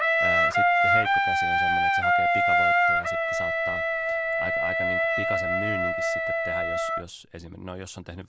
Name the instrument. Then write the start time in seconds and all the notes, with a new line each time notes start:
trumpet
0.00 E5
0.53 F5
1.04 G5
2.02 F5
3.04 E5